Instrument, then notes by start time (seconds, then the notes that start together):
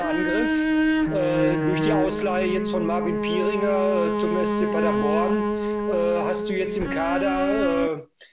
cello
0.00 D#4
1.06 D#3
2.07 G#3
6.85 C#4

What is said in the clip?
Angriff. Äh, durch die Ausleihe jetzt von Marvin Pieringer äh, zum SC Paderborn äh, hast du jetzt im Kader